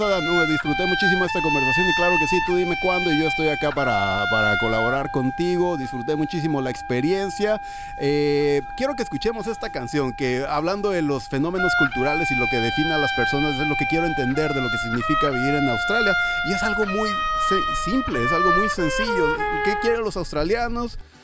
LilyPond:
\new Staff \with { instrumentName = "oboe" } { \time 4/4 \tempo 4 = 96 f''4 g''4 a''2 | g''2 f''2 | g''1~ | g''1~ |
g''2~ g''8 f''8 g''4~ | g''2. f''4 | dis''8 f''2~ f''8 dis''4~ | dis''4 d''4 c''8 ais'8 gis'4 | }